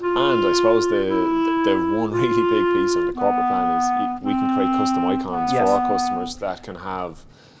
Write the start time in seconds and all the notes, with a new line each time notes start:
0.00 F4
1.06 E4
2.10 F4
3.13 B3
4.21 C4
5.27 B3